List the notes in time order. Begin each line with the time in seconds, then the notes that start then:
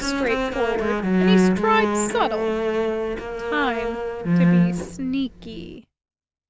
0.00 C#4
0.27 C4
0.52 A#3
0.79 G#3
1.03 F#3
1.56 G#3
2.11 A3
3.18 A#3
4.24 F3